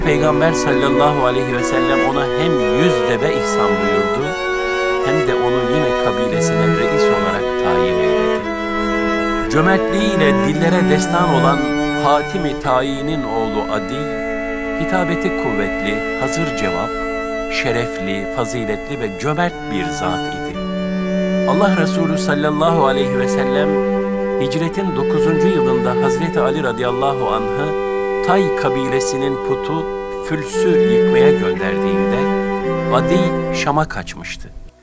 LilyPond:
<<
  \new Staff \with { instrumentName = "violin" } { \time 4/4 \tempo 4 = 57 b'4. cis''8 dis''4 e''4 | fis''8. e''16 dis''4 e''4 dis''4 | e''4 cis''4 fis''2 | e''1~ |
e''2~ e''8 fis''4 d''8~ | d''4. b'2 a'8~ | a'4. b'2~ b'8~ | b'4 a'4 b'4 c''4 | }
  \new Staff \with { instrumentName = "violin" } { \time 4/4 fis'2 b'2 | cis''4 b'2.~ | b'4 a'2.~ | a'1~ |
a'1~ | a'4. g'2 a'8~ | a'4. g'2~ g'8~ | g'4 a'4 g'2 | }
  \new Staff \with { instrumentName = "viola" } { \time 4/4 d'4. e'8 fis'4 gis'4 | fis'2 gis'4 fis'4 | e'2 d'2 | cis'1~ |
cis'2~ cis'8 d'4.~ | d'1~ | d'1~ | d'2. c'4 | }
  \new Staff \with { instrumentName = "cello" } { \time 4/4 b,4 b4. ais8 gis4 | ais4 b4 e8 gis8 b8 a8 | gis4 a8 g8 fis8 e8 d4 | a1~ |
a2~ a8 d4 fis8~ | fis4. g2 fis8~ | fis4. g2~ g8~ | g4 fis4 g4 e4 | }
>>